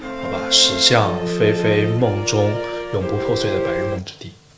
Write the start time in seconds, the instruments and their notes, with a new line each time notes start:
0.00 cello A3, viola C4, violin C5 F5
0.98 cello F3, viola F4, violin A4 D#5
2.01 cello A#3, violin A#4 D5
3.00 viola E4, violin G4 C5